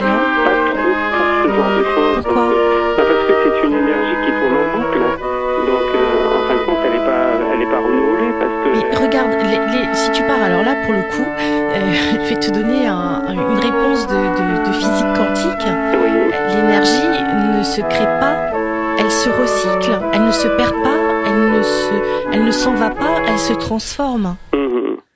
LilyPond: <<
  \new Staff \with { instrumentName = "flute" } { \time 4/4 \tempo 4 = 81 c''4. d''8 dis''4 d''4 | dis''4 b'4. cis''8 dis''4~ | dis''4 e''4 cis''2 | e''2. fis''4~ |
fis''1 | e''2 fis''2 | e''4 cis''4 d''4 e''8 d''8 | cis''4 b'2 cis''4 | }
  \new Staff \with { instrumentName = "oboe" } { \time 4/4 g'4 gis'4 ais'8 c''8 ais'4~ | ais'4 gis'4. ais'8 b'4~ | b'2 a'2~ | a'1~ |
a'2 cis''4 fis'4 | b'4 a'2. | gis'4 a'2 b'4 | a'2 gis'8 fis'8 gis'4 | }
  \new Staff \with { instrumentName = "clarinet" } { \time 4/4 dis'4. f'8 g'4 f'4 | g'4 dis'4 e'4 fis'4~ | fis'4 e'2. | cis'2. d'4~ |
d'2 cis'4 d'4~ | d'4 cis'4 d'4 cis'4 | b4 e'4 fis'4 e'4~ | e'4 fis'4 d'4 e'4 | }
  \new Staff \with { instrumentName = "bassoon" } { \time 4/4 c'8 ais8 gis4 g8 gis8 ais4 | dis4 gis4 e4 b4 | a4 gis4 a2~ | a2. d4~ |
d4 d'8 cis'8 b8 ais8 b8 a8 | g4 a4 d2 | e4 a4 gis8 fis8 gis4 | a4 d4 b,4 e4 | }
>>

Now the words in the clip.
Alors je suis pas trop pour ce genre de choses. Pourquoi parce que, bah parce que c'est une énergie qui tourne en boucle. Donc, euh, en fin de compte, elle n'est pas, elle est pas renouvelée parce que. Mais regarde, les, les, si tu pars, alors là, pour le coup, euh, je vais te donner un, une réponse de, de, de physique quantique. Oui. L'énergie ne se crée pas, elle se recycle, elle ne se perd pas, elle ne se, elle ne s'en va pas, elle se transforme. Mhm.